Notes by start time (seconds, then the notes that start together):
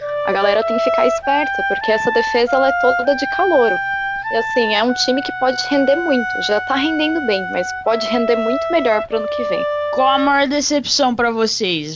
0.00 D5
0.59 E5
1.21 G5
1.80 A5
2.45 F5
3.04 G5
4.23 A5
4.87 F#5
7.85 E5
9.10 D5